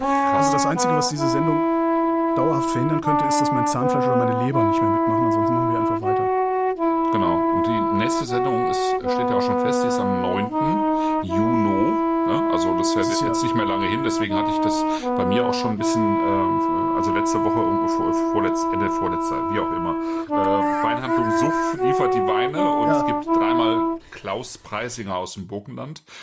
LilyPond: \new Staff \with { instrumentName = "saxophone" } { \time 4/4 \tempo 4 = 80 cis'4 b8 e'2~ e'8 | d'4 b4 e'2 | fis'4 e'2 fis'4 | b2 dis'4 e'4~ |
e'2. dis'4 | b4 e'2.~ | e'2. d'4 | e'4 fis'4 d'4 e'4 | }